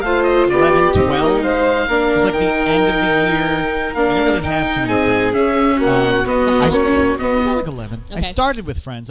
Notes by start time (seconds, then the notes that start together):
0.00 A3 F4 C5 F5
0.23 D#5
0.49 B3 G4 D5
0.94 C4 D#4 D#5
1.20 A#3
1.42 G#3 C5 F5
1.87 A#3 D4 A#4
2.30 D#3 D#4 G5
3.94 A#3 D4 F5
4.42 D#4 G5
4.86 C4 G#4 G#5
5.32 C#4 E5
5.76 A#3 F#4
5.82 F#5
6.24 B3 D#5
6.70 A#3 C#4 C#5
7.18 B3 D#5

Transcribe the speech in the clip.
11, 12. It was like the end of the year. I didn't really have too many friends. Um, Wh- how I- old were you? I was about like 11. I started with friends.